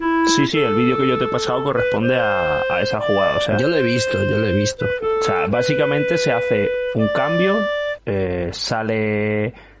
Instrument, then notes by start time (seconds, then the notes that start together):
clarinet
0.00 E4
0.52 A4
1.74 B4
2.00 C5
2.99 D5
3.48 C5
4.78 B4
5.00 A4
5.51 B4
6.97 D5